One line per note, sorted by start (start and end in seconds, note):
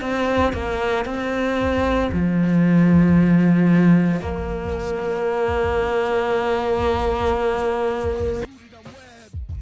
0.00 0.53 C4
0.53 1.05 A#3
1.05 2.10 C4
2.11 4.21 F3
4.21 8.42 A#3